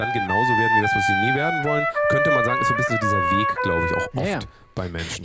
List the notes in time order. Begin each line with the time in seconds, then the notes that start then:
0.00 G5
0.28 A5
0.82 G5
1.37 F#5
1.65 E5
1.94 D5
2.48 C#5
2.75 D5
2.89 E5
3.01 C#5
3.56 B4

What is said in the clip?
dann genauso werden wie das, was sie nie werden wollen, könnte man sagen, ist so ein bisschen so dieser Weg, glaube ich, auch oft bei Menschen.